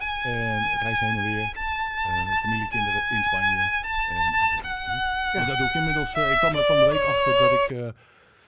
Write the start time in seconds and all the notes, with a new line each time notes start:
0.00 G#5
1.55 A5
2.71 G#5
3.83 A5
4.63 F#5
6.14 E5
6.53 D5
6.92 C#5